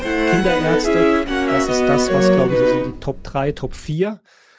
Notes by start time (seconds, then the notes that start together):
0.00 A3 E4 C5 F#5
0.43 B3 D#4 B4
0.65 A4
0.83 C#4 E4 G#4 E5
1.26 A#3 C#4 F#4 F#5
1.47 E5
1.66 B3 D#5
2.07 F#3 A#3 C#5
2.48 B2 D#4 B4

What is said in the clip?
Kinderärzte, das ist das, was, glaube ich, das sind die Top 3, Top 4.